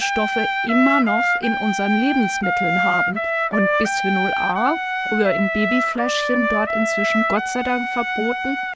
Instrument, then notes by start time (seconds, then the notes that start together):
trumpet
0.00 G5
0.68 E5
1.06 F5
1.42 G5
2.43 F5
3.15 E5
3.52 D5
3.84 G5
4.55 F#5
5.25 E5
5.97 D5
6.66 E5
7.36 F#5